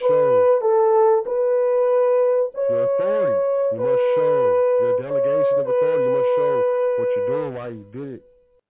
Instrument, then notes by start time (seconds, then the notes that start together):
horn
0.00 B4
0.61 A4
1.26 B4
2.54 C#5
3.78 B4
5.07 C#5
5.65 B4